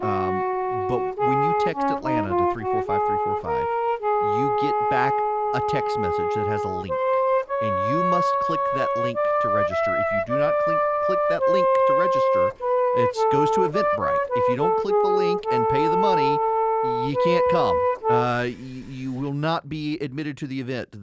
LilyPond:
\new Staff \with { instrumentName = "saxophone" } { \time 4/4 \tempo 4 = 105 fis'2 gis'4 cis'8 dis'8 | f'8 fis'8 gis'4 ais'4 gis'4~ | gis'1 | c''4 cis''2. |
d''4 e''4 d''2 | c''2 b'4 a'4 | d''8 cis''8 b'8 a'8 gis'4 a'4~ | a'2 b'4. a'8 | }